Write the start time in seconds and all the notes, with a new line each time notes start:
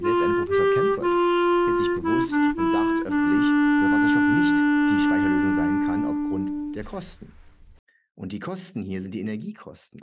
0.00 F4
0.47 G4
1.00 F4
2.00 E4
2.28 D4
2.54 E4
3.07 D4